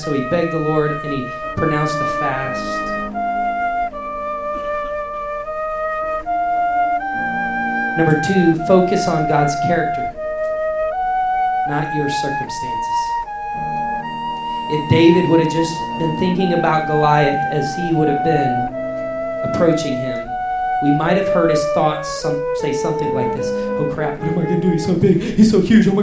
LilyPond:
\new Staff \with { instrumentName = "flute" } { \time 4/4 \tempo 4 = 77 dis''2 d''4 dis''4 | f''4 d''2 dis''4 | f''4 g''2 f''4~ | f''4 dis''4 fis''4 gis''4 |
ais''4 gis''4 ais''2~ | ais''4 g''2 fis''4 | e''2 fis''4 d''4 | cis''8 b'8 a'4 b'8. a'16 gis'4 | }